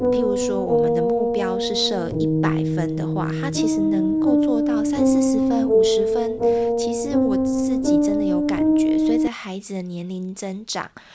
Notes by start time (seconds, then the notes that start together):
0.00 B3
0.67 A#3
2.11 D#3
3.54 D#4
4.24 D4
4.96 C4
5.67 A3
6.39 A#3
7.11 C4
7.84 D4
8.56 D#4